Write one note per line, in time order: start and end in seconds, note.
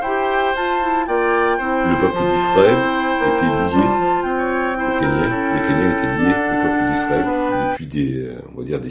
0.00 0.54 E4
0.00 0.55 G4
0.00 1.05 C5
0.00 0.54 G5
0.55 1.07 F4
0.55 0.81 F4
0.55 1.07 A5
0.81 1.07 E4
1.07 1.58 A#3
1.07 1.59 F4
1.07 1.57 D5
1.07 2.12 G5
1.57 2.11 C4
1.57 2.12 E4
1.57 4.33 C5
2.12 2.63 F3
2.12 2.65 F4
2.12 2.64 A5
2.63 3.15 C4
2.63 3.69 E4
2.63 3.69 G5
3.19 3.44 A#3
3.44 3.70 A3
3.69 3.98 G3
3.69 4.74 F4
3.69 4.22 A5
3.98 4.23 F3
4.22 5.28 C4
4.22 6.19 G5
4.38 4.77 C#5
4.74 6.19 E4
4.74 5.02 C5
5.02 5.28 A#4
5.28 6.16 C#4
5.28 7.27 A4
6.16 7.08 D4
6.16 7.50 F#5
6.24 7.77 D4
7.14 7.23 C#4
7.23 7.76 B3
7.23 7.77 B4
7.50 7.76 G5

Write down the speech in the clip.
Le peuple d'Israël était lié aux Kenyans, les Kenyans étaient liés au peuple d'Israël depuis des, on va dire des